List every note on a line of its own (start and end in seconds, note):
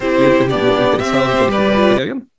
0.00 0.49 C4
0.00 0.49 E4
0.00 1.26 G4
0.00 0.48 C5
0.49 1.00 B3
0.49 0.99 D4
0.49 0.98 D5
0.98 1.47 C4
0.98 1.25 C4
0.98 1.48 E5
1.25 1.75 G4
1.25 1.50 C5
1.47 1.97 G3
1.47 1.99 B4
1.47 1.99 D5
1.75 1.99 F4